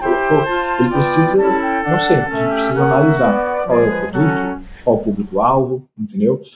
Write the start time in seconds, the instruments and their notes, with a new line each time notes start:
0.00 bassoon E4, clarinet G4, oboe C5, flute G5
0.44 clarinet F4, bassoon F4, flute A5
0.90 bassoon B3, oboe D5, flute G5
1.36 bassoon C#4, clarinet E4, oboe A4, flute A5
1.62 flute G5
1.83 bassoon D4, clarinet D4, flute F#5
2.26 bassoon A3, clarinet C#4
2.32 flute E5
2.49 oboe G4
2.74 bassoon A#3, oboe F#4, flute F#5
2.98 flute E5
3.19 bassoon B3, clarinet B3, flute D5
3.65 bassoon F3, clarinet G#3, oboe G#4
3.87 flute B4
4.11 bassoon F#3, clarinet C#4, oboe F#4, flute A4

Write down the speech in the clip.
colocou, ele precisa, não sei, a gente precisa analisar qual é o produto, qual o público-alvo, entendeu?